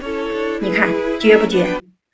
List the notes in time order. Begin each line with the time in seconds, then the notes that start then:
0.00 C#4 E4 A4 C#5
0.32 D4
0.61 E4 G#4 B4
1.19 C#4 A#4 E5
1.50 B3 D4 B4 F#5
1.63 G5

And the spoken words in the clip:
你看绝不绝？